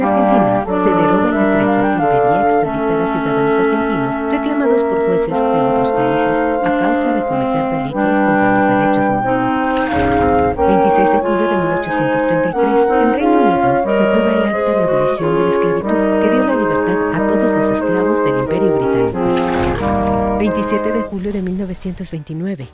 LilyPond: <<
  \new Staff \with { instrumentName = "flute" } { \time 4/4 \tempo 4 = 91 g'4 d''4 e''8 f''16 g''16 f''4 | e''1 | f''1 | g''2. f''4 |
g''4 gis''2 fis''4 | f''4 dis''2 cis''4 | dis''4 c''8 cis''8 dis''4 c''4 | ais'4 gis'4 ais'4 c''4 | }
  \new Staff \with { instrumentName = "horn" } { \time 4/4 d'4 a'4 ais'4 a'4~ | a'2. ais'4 | c''1 | b'2 c''4 gis'4 |
cis''2 c''4 ais'4 | gis'8 cis''4. c''4 gis'4 | ais'4 gis'4 ais'4 gis'4 | g'4 f'4 dis'2 | }
  \new Staff \with { instrumentName = "clarinet" } { \time 4/4 ais4 d'2. | cis'1 | c'4 dis'4 d'4 c'4 | d'2 dis'2 |
cis'8 dis'8 f'4 dis'4 cis'8 dis'8 | f'4 ais'4 gis'8 fis'8 f'4 | dis'1~ | dis'8 cis'8 c'4 ais4 gis4 | }
  \new Staff \with { instrumentName = "bassoon" } { \time 4/4 g4 fis4 g4 d4 | a2. ais4 | a2 gis2 | g2 c'4 cis'8 c'8 |
ais4 gis2 ais8 c'8 | cis'4 g4 gis4 cis4 | g4 gis4 g4 gis4 | dis4 f4 g4 gis4 | }
>>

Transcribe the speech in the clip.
Argentina, se deroga el decreto que impedía extraditar a ciudadanos argentinos reclamados por jueces de otros países a causa de cometer delitos contra los derechos humanos. 26 de julio de 1833. En Reino Unido se aprueba el Acta de Abolición de la Esclavitud, que dio la libertad a todos los esclavos del Imperio Británico. 27 de julio de 1929,